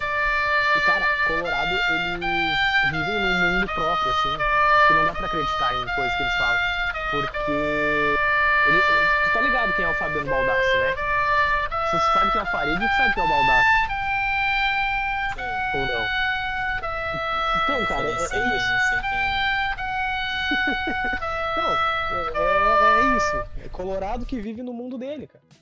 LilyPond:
\new Staff \with { instrumentName = "oboe" } { \time 4/4 \tempo 4 = 82 d''2 f''4 g''4 | f''4 dis''4 d''4 dis''4 | f''4. dis''8 d''2~ | d''2 c''4 d''4 |
e''4 f''8 g''8 a''4 g''4~ | g''4 fis''2 e''4~ | e''4 fis''4 g''4 fis''4~ | fis''4 e''4. d''4. | }